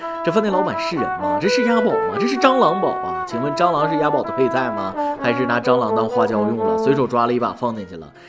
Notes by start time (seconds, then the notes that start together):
0.00 E4
0.50 D4
0.69 E4
0.97 F#4
1.19 D4
1.43 B4
1.90 A4
2.13 G4
2.36 F#4
3.30 E4
3.77 D4
4.23 E4
4.93 D4
5.18 C#4
5.62 B3
5.85 A3
6.08 B3
6.34 G#3
6.55 A3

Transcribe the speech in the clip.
这饭店老板是人吗？这是押宝吗？这是蟑螂宝啊？请问蟑螂是押宝的配菜吗？还是拿蟑螂当花椒用了？随手抓了一把放进去了？